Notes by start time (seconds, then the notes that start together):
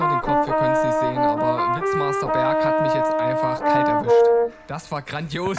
0.00 F4
0.25 D4
0.49 D#4
1.15 D4
1.36 D#4
1.57 F4
1.80 G4
2.27 D#4
3.60 D4
4.05 A#3